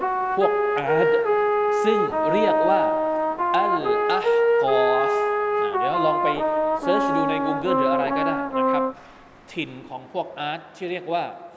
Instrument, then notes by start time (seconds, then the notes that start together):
trombone
0.00 F#4
0.40 G#4
0.86 A#4
1.24 G#4
2.11 D#4
3.38 F4
3.84 G#4
4.23 A#4
4.66 G#4
5.72 F#4
5.92 F4
6.38 D#4
6.81 C#4
7.64 C4
8.08 C#4
8.50 C4